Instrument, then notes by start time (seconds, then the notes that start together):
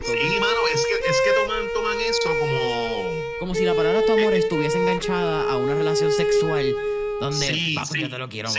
violin
0.02 A#4
1.01 C5
1.47 A#4
3.53 A4
4.50 A#4
5.01 G#4